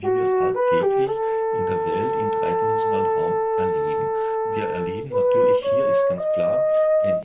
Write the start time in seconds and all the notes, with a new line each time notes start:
0.02 F#4
0.54 B4
0.81 G4
1.07 A4
5.10 B4
5.62 C#5
6.17 D#5